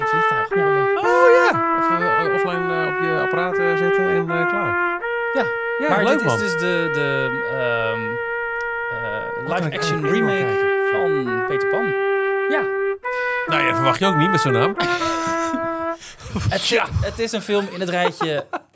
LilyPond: \new Staff \with { instrumentName = "trumpet" } { \time 4/4 \tempo 4 = 120 a'4 g'4 f'4 e'4 | a'8 g'8 fis'2 g'4~ | g'8 f'4. ais'2~ | ais'1~ |
ais'2.~ ais'8 gis'8 | g'2~ g'8 fis'8 g'4~ | g'2 b'4 e'4 | a'4 g'8 f'8 e'2 | }